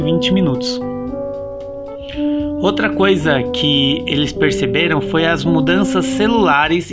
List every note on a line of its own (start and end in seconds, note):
0.00 1.09 B3
1.09 2.13 C#4
2.13 3.22 D4
3.23 4.32 B3
4.34 5.43 G3
5.44 6.53 C4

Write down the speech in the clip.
20 minutos. Outra coisa que eles perceberam foi as mudanças celulares